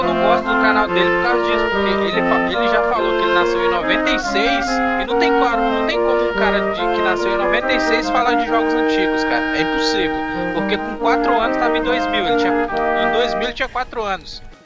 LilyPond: <<
  \new Staff \with { instrumentName = "flute" } { \time 4/4 \tempo 4 = 142 f'4 c''2 d''4 | dis''2 d''4 c''4 | cis''4 dis''4 f''2 | fis''4 f''8 dis''8 d''4 dis''4 |
f''8 dis''8 d''4 dis''4 f''4 | g''1~ | g''2 f''4 dis''4 | f''2 dis''2 | }
  \new Staff \with { instrumentName = "oboe" } { \time 4/4 c'4 f'4 a'4 ais'4~ | ais'4 a'4 f'4 c''4~ | c''8 ais'8 gis'8 fis'8 f'8 g'8 gis'4 | ais'4 c''4 ais'2 |
c''4 ais'8 gis'8 g'4 c''8 ais'8~ | ais'1~ | ais'2~ ais'8 gis'8 g'4 | c''4 ais'8 gis'8 g'2 | }
  \new Staff \with { instrumentName = "clarinet" } { \time 4/4 a4 c'4 f'2 | g'4 c'4 ais4 f'4~ | f'4 dis'4 gis8 ais8 c'4 | cis'4 c'4 f'4 g'4 |
f'2 dis'4. d'8 | dis'1~ | dis'2 d'4 dis'4~ | dis'4 d'4 ais2 | }
  \new Staff \with { instrumentName = "bassoon" } { \time 4/4 f4 a4 f4 ais8 a8 | g4 f4 ais4 a4 | ais4 c'4 cis'4 c'4 | ais4 a4 ais4 g4 |
a4 ais8 b8 c'8 ais8 gis8 ais8 | dis1~ | dis8 f8 g8 gis8 ais4 c'8 ais8 | gis4 ais4 dis2 | }
>>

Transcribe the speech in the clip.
eu não gosto do canal dele por causa disso, porque ele, ele já falou que ele nasceu em 96 e não tem, não tem como um cara de, que nasceu em 96 falar de jogos antigos, cara. É impossível. Porque com 4 anos tava em 2000, ele tinha em 2000 ele tinha 4 anos.